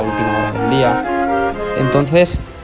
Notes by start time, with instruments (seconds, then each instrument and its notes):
0.00 bassoon G#3, clarinet D#4, oboe C5, flute G#5
0.51 bassoon A#3, clarinet C#4, oboe A#4, flute F#5
0.79 bassoon C4, clarinet D#4
1.02 bassoon C#4, clarinet F4, oboe G#4, flute F5
1.26 clarinet G4, oboe A#4
1.51 bassoon G#3, clarinet G#4, oboe C5, flute D#5
1.78 clarinet F#4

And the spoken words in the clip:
última hora del día. Entonces,